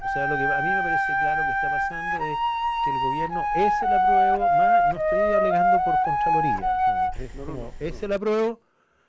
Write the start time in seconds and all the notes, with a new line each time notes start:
0.00 G5
1.90 G#5
2.18 A#5
3.29 G#5
3.82 F#5
4.38 F5
4.95 D#5
5.50 F5
5.77 F#5
6.03 G#5
6.60 F#5